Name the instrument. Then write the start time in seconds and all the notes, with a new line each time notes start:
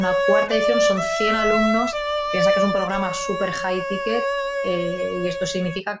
violin
0.00 C#5
0.50 D5
0.97 E5
1.92 D5
2.89 C#5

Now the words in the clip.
una cuarta edición, son 100 alumnos, piensa que es un programa súper high ticket, eh, y esto significa